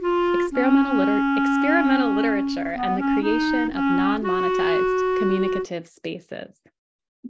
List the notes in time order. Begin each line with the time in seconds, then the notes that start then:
0.00 F4
0.50 C#4
2.74 B3
2.98 C#4
3.21 D#4
3.71 C#4
4.21 F#4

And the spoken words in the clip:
experimental, liter- experimental literature and the creation of non monetized communicative spaces.